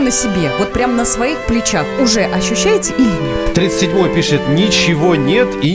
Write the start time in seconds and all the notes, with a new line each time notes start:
0.00 B3 G4 D5 G5
0.70 C4 C5 E5
1.06 B3
1.43 A3 A4
1.79 G3
2.12 F#3 D5
2.83 G#3 E4 B4 E5
3.19 D5
3.54 A3 A4 C5
3.90 G3
4.26 F#3 D4 D5
4.59 C5
4.94 G3 G4 B4